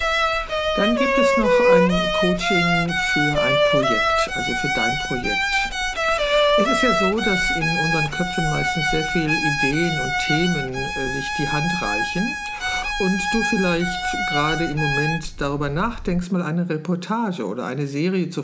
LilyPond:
\new Staff \with { instrumentName = "violin" } { \time 4/4 \tempo 4 = 126 e''4 dis''4 cis''4 b'4 | dis''4 f''4 fis''4 d''4 | e''4 fis''2 g''4 | fis''8 e''8 d''4 e''4 fis''4 |
gis''4 fis''2~ fis''8 gis''8~ | gis''8 fis''2 gis''4.~ | gis''2~ gis''8 fis''8 gis''4~ | gis''4 fis''2 gis''4 | }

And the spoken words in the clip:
Dann gibt es noch ein Coaching für ein Projekt, also für dein Projekt. Es ist ja so, dass in unseren Köpfen meistens sehr viele Ideen und Themen äh, sich die Hand reichen und du vielleicht gerade im Moment darüber nachdenkst, mal eine Reportage oder eine Serie zu